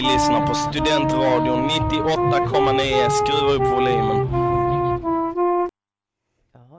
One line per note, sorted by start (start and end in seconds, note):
0.01 0.73 D4
0.74 2.11 D#4
2.11 2.47 F4
2.49 2.85 G4
2.89 3.54 G#4
3.54 4.26 G4
4.28 4.99 F4
4.99 5.33 E4
5.33 5.69 F4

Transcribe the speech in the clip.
lyssnar på Studentradion 98,9. Skruva upp volymen. Ja,